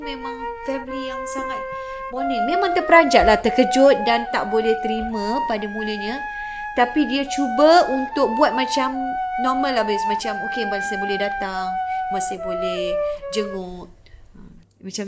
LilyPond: \new Staff \with { instrumentName = "flute" } { \time 4/4 \tempo 4 = 141 ais'2 c''2~ | c''4 f''4. dis''8 f''4 | fis''4 gis''4 fis''2 | ais''4 gis''2.~ |
gis''4 fis''4 gis''4 a''4~ | a''4 fis''2 a''4 | g''2. fis''4~ | fis''4 e''4 d''4 cis''4 | }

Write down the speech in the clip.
memang family yang sangat bonding. Memang terperanjat lah terkejut dan tak boleh terima pada mulanya. Tapi dia cuba untuk buat macam normal lah Abayus macam okay masih boleh datang masih boleh jenguk. Macam